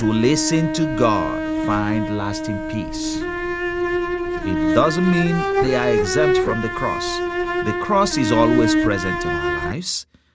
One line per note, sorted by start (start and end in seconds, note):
0.00 3.21 D#4
3.21 4.42 F4
4.42 4.82 D#4
4.84 5.24 F4
5.24 5.65 G4
5.65 6.04 G#4
6.04 6.44 F#4
6.49 8.10 F4
8.10 8.89 D#4
8.89 9.70 F4